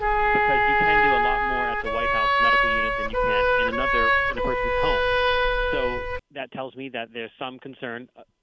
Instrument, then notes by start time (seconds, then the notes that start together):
oboe
0.00 G#4
1.84 C#5
3.13 B4
3.71 C#5
4.36 B4